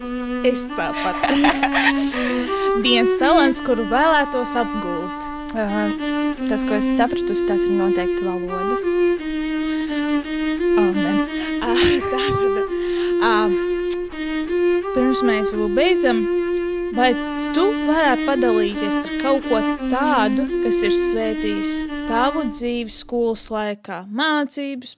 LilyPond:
\new Staff \with { instrumentName = "viola" } { \time 4/4 \tempo 4 = 85 b4 d'4 cis'4 b8 g'8 | fis'8 e'8 d'2. | dis'8 d'8 c'4 f'2 | g'8 f'8 dis'4 d'8 dis'8 f'8 d'8 |
dis'8 f'8 g'4 f'2 | dis'8 f'8 g'4 f'2 | d'4. dis'8 f'8 d'8 dis'8 d'8 | c'4 f'4 dis'4 d'4 | }